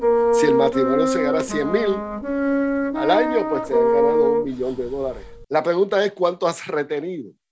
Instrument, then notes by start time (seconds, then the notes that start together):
bassoon
0.00 A#3
0.71 C4
1.48 G#3
2.21 C#4
2.92 D#4
3.70 A#3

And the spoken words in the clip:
Si el matrimonio se gana 100 mil al año, pues te han ganado un millón de dólares. La pregunta es, ¿cuánto has retenido?